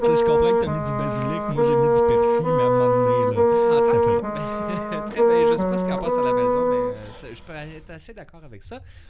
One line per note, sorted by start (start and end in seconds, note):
0.00 0.65 A#3
0.65 1.54 G#3
1.55 2.42 A#3
2.42 3.32 B3
3.35 4.21 A#3
4.21 5.11 G#3
5.16 5.56 A#3
5.56 6.01 F#3
6.03 6.92 B3